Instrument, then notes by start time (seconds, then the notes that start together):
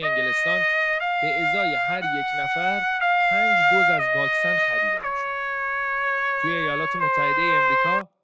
trumpet
0.01 D#5
1.00 F5
2.00 F#5
3.00 F5
3.99 D#5
5.03 C#5
7.00 C5